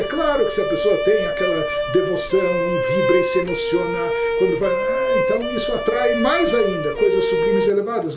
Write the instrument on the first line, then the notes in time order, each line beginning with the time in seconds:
violin
0.00 D5
2.29 C5
3.46 A#4
4.63 C5
5.41 D5
6.95 A#4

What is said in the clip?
É claro que se a pessoa tem aquela devoção e vibra e se emociona quando vai. É, então, isso atrai mais ainda coisas sublimes e elevadas.